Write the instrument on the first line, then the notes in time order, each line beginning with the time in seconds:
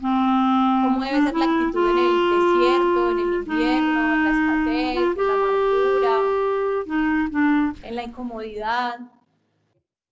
clarinet
0.00 C4
1.09 D4
1.30 E4
1.72 F4
3.45 D#4
4.93 F4
5.15 G4
6.86 D#4
7.30 D4